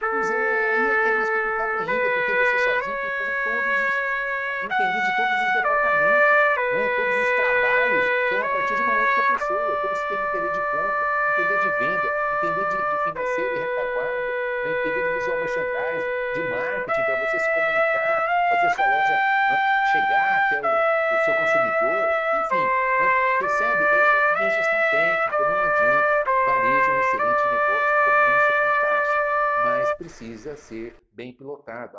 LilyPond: \new Staff \with { instrumentName = "trumpet" } { \time 4/4 \tempo 4 = 64 a'2 b'4 cis''4~ | cis''4 fis''4 d''4 b'4~ | b'4 cis''4 d''2~ | d''2 b'2~ |
b'2 e''4. f''8 | g''2 e''2 | c''4 d''4 e''4 d''4 | c''4 d''2. | }